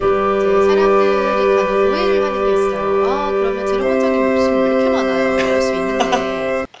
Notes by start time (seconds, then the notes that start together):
0.00 G3 G4 B4 D5
3.79 C4 C5 E5